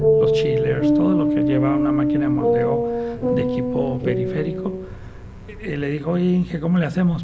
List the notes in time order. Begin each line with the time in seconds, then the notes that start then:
0.00 A3
0.79 D4
2.40 A#3
3.21 B3
4.04 F#3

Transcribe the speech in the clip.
los chillers, todo lo que lleva una máquina de moldeo de equipo periférico. Y le dijo, oye Inge, ¿cómo le hacemos?